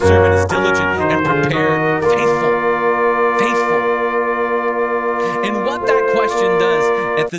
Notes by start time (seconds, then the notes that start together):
0.00 F#2 A#3 C#4 F#4
0.48 F#3 C#4 F#4 A#4
0.96 D#3 D#4 C5
1.25 D3 F4 G#4
1.49 D#3 F#4 A#4 D#5
2.01 A#3 F4 D5
5.80 A3 C5
6.29 A#3 A#4 D5